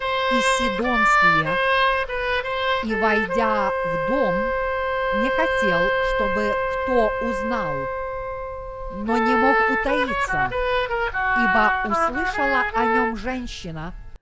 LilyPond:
\new Staff \with { instrumentName = "oboe" } { \time 4/4 \tempo 4 = 146 c''2 d''4. c''8~ | c''4 b'4 c''4 a'4 | c''1~ | c''1~ |
c''1~ | c''2 a'2 | b'8 cis''8 fis'8 b'4 ais'8 fis'4~ | fis'4 e'8 fis'8 gis'4 a'4 | }